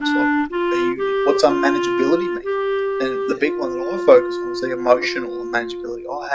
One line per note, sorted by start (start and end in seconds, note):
0.00 0.48 D4
0.49 0.96 F4
0.96 1.44 G4
1.45 2.42 F4
2.43 3.39 G4
3.39 6.28 F4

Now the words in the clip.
It's like, are you? What's unmanageability mean? And the big one that I focus on is the emotional unmanageability. I